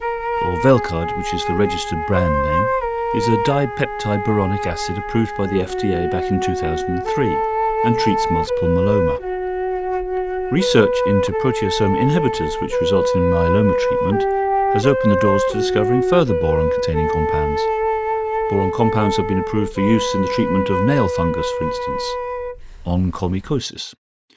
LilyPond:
\new Staff \with { instrumentName = "flute" } { \time 4/4 \tempo 4 = 85 ais'4 gis'2 c''4 | ais'4 gis'2. | fis'2 a'2 | b'4 fis'2 b'4 |
a'2 b'2 | g'4 c''4 fis'4 b'4 | a'1 | b'1 | }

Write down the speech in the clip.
or Velcade, which is the registered brand name, is a dipeptide boronic acid approved by the FDA back in 2003 and treats multiple myeloma. Research into proteasome inhibitors, which result in myeloma treatment, has opened the doors to discovering further boron containing compounds. Boron compounds have been approved for use in the treatment of nail fungus, for instance, onychomycosis,